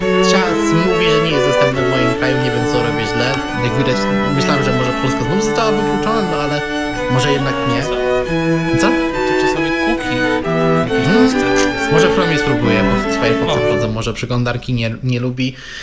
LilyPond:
<<
  \new Staff \with { instrumentName = "violin" } { \time 4/4 \tempo 4 = 138 cis''4 e''2 d''4 | e''4 fis''2.~ | fis''4 e''2. | fis''1~ |
fis''2 dis''4 gis''4~ | gis''4 a''4 gis''4 fis''4 | e''4 fis''4 g''2 | fis''4 e''2 d''4 | }
  \new Staff \with { instrumentName = "violin" } { \time 4/4 a'4. b'8 cis''4 b'4 | a'1 | b'2 a'2~ | a'1 |
b'4 cis''4 b'2~ | b'2.~ b'8 a'8 | g'4 a'4 g'4 a'4~ | a'4 b'4 a'2 | }
  \new Staff \with { instrumentName = "viola" } { \time 4/4 fis'4 e'4 a'4 fis'8 g'8 | fis'8 e'8 d'2.~ | d'2. cis'4 | d'1~ |
d'4 cis'4 fis'4 e'4~ | e'4 fis'4 e'4 dis'4 | b4 c'4 d'4 a4 | d'4. cis'16 b16 cis'4 fis'4 | }
  \new Staff \with { instrumentName = "cello" } { \time 4/4 fis4 gis4 a4 b4 | cis'4 d'4 d4 d'8 cis'8 | b8 a8 g4 fis8 g8 a4 | d2. d'4 |
b4 ais4 b4 e4 | e'4 dis'4 e'4 b4 | e4 a4 b4 cis'4 | d'4 g4 a4 d4 | }
>>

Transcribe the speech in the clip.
czas mówi, że nie jest dostępny w moim kraju, nie wiem co robię źle. Jak widać, myślałem, że może Polska znów została wykluczona, no ale może, może jednak nie. Coś. Co? Bo to czasami cookie jakieś hmm. proste. Może w Chromie spróbuję, bo z Firefoxa może. wchodzę, może przeglądarki nie, nie lubi.